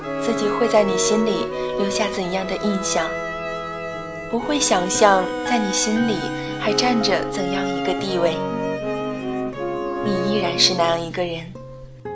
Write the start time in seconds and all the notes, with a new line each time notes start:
0.00 C#4 G#4 C#5 E5
0.73 A#3 F#4
1.47 B3 B4 D#5
2.20 E3 G#4 E5
4.37 B3 D#4 F#5
6.59 C4 G#4
7.33 C#4 F5
8.06 F#3 A#4 D#5
8.79 G#3 C4 G#4
9.16 F#4
9.52 C#3 G#3 F4 C#5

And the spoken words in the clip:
自己会在你心里留下怎样的印象，不会想象在你心里还站着怎样一个地位。你依然是那样一个人，